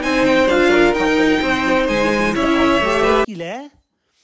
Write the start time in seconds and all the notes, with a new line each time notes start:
0.00 C4 D#4 C5 G#5
0.25 G5
0.48 D4 F4 F5
0.69 A#4
0.93 D#4 G5
1.41 C4 C5
1.88 G#3 G#5
2.33 C#4 E4 C#5 E5
2.80 A3 G4
3.02 B4